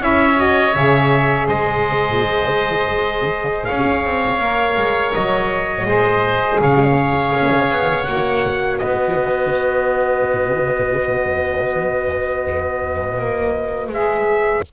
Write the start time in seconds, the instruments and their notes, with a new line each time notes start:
0.00 double bass C#4, saxophone E4, oboe C#5, trumpet E5
0.35 saxophone F#4, trumpet D#5
0.73 double bass C#3, saxophone G#4, trumpet E5
1.47 double bass G#3, oboe C5, trumpet D#5
3.64 double bass C#4, oboe C#5, trumpet F5
4.04 double bass C4
4.39 double bass A#3, saxophone A#4
4.76 double bass G#3
5.13 double bass F#3, trumpet D#5
5.85 double bass G#3, saxophone G#4, oboe C5
6.60 double bass C#3, oboe C#5, trumpet F5
7.34 double bass C#4
7.70 double bass B3
8.03 double bass A#3, saxophone F#4, trumpet F#5
8.78 double bass B3, oboe B4, trumpet D#5
13.18 double bass A#3
13.88 double bass G#3, saxophone G#4, trumpet E5